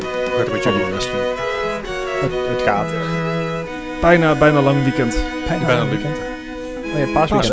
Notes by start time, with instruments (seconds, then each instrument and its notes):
0.00 cello B3, viola F#4, violin B4 D#5
0.46 cello A#3, violin C#5
0.91 cello B3, violin B4 D#5
1.35 cello A#3, viola G#4, violin E5
1.61 cello G#3
1.82 cello A#3, viola F#4, violin C#5 F#5
2.06 violin E5
2.30 cello B3, violin B4 D#5
2.74 cello E3, viola G#4, violin E5
3.66 cello B3, viola D#4, violin F#5
6.81 cello G#3, viola E4, violin G#5